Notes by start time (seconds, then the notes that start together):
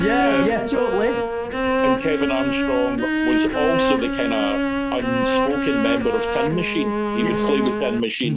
0.00 C#4
0.51 A#3
1.52 C4
1.99 C#4
2.98 D#4
3.52 C4
3.99 C#4
5.01 C4
5.51 C#4
6.00 A#3
6.50 G#3